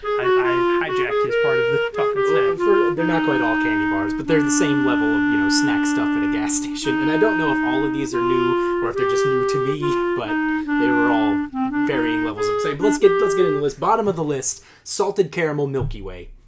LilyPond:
\new Staff \with { instrumentName = "clarinet" } { \time 4/4 \tempo 4 = 141 gis'8 fis'8 f'4 fis'8 gis'8 ais'4~ | ais'8 gis'8 g'4 f'4 dis'4~ | dis'2 d'2~ | d'1 |
dis'2. f'4~ | f'4 g'2 f'4 | dis'4 d'2 c'8 d'8 | dis'4 gis'4 d'8 g'4. | }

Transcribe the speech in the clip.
i i hijacked his part of the talk and snack Well, for they're not quite all candy bars, but they're the same level of you know snack stuff at a gas station. And I don't know if all of these are new or if they're just new to me, but they were all varying levels of excitement. But let's get let's get in the list. Bottom of the list: salted caramel Milky Way.